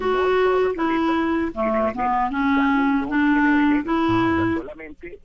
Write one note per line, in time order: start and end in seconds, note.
0.00 0.75 F#4
0.75 1.52 E4
1.54 1.92 A3
1.94 2.30 B3
2.30 3.07 C#4
3.08 3.84 D4
3.84 4.61 E4